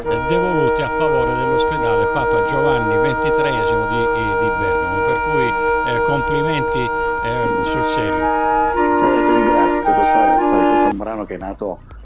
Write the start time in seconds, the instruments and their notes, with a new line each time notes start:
0.00 bassoon D#3, clarinet D#4, oboe A#4, flute G5
7.63 bassoon D#4
8.19 flute G#5
8.73 bassoon D4, clarinet F4, flute A#5
9.82 clarinet D#4, bassoon D#4, flute G5
10.36 bassoon D4, clarinet F4, flute G#5